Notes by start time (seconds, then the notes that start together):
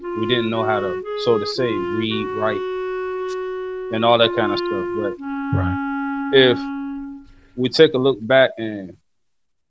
0.00 F4
0.51 F#4
1.02 G#4
1.55 F4
2.07 F#4
4.18 F4
5.16 C#4